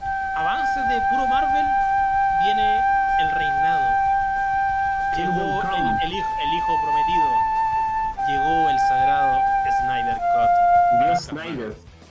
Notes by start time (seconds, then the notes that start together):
0.00 G5
6.11 A5
8.16 G5
10.17 F5